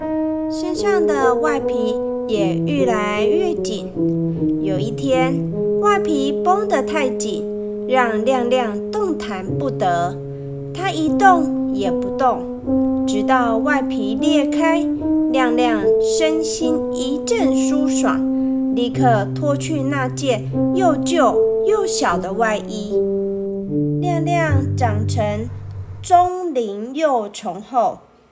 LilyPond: \new Staff \with { instrumentName = "tuba" } { \time 4/4 \tempo 4 = 76 dis'4 gis8 ais8 b4 e8 fis8 | gis8 fis8 e8 dis8 cis8 e8 gis4~ | gis1 | cis2 c'4 b4 |
c'2 d'4 dis'4 | a4 b4 c'2 | c2 c'4 a4 | fis4 g4 d4 g,4 | }